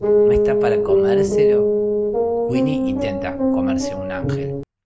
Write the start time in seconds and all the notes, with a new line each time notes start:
0.01 G#3
0.87 G3
1.29 G#3
2.13 A#3
2.53 C4
2.95 C#4
3.38 C4
3.80 C#4
4.22 C#3